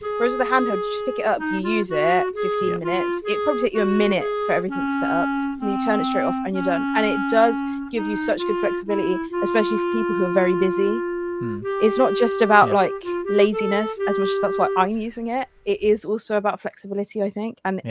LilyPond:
\new Staff \with { instrumentName = "clarinet" } { \time 4/4 \tempo 4 = 129 gis'2. dis'8 f'8 | fis'4 gis'4 f'4 gis'4 | fis'4 gis'4 cis'2 | c'2 cis'2~ |
cis'4 dis'4 f'4 e'4 | f'1~ | f'4 g'2. | f'8 g'8 a'4 g'2 | }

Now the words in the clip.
Whereas with a handheld, you just pick it up, you use it, 15 Yeah. minutes. It probably take you a minute for everything to set up, and you turn it straight off and you're done. And it does give you such good flexibility, especially for people who are very busy Hmm. it's not just about Yeah. like laziness as much as that's why I'm using it. It is also about flexibility, I think, and Yeah.